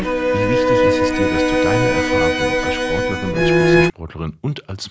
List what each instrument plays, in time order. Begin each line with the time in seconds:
0.00 cello B3, viola D#4, violin B4
1.11 violin F#5
3.33 cello E3, viola F4, violin G#5